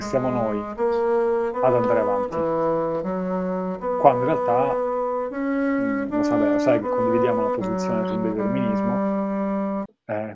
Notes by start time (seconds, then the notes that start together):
0.00 G#3
0.76 A#3
1.52 B3
2.30 E3
3.03 F#3
3.80 B3
5.30 C#4
6.10 D4
6.81 B3
7.59 F#3
8.36 G3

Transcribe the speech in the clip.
siamo noi ad andare avanti quando in realtà mh, lo, sai, lo sai che condividiamo la posizione sul determinismo, eh,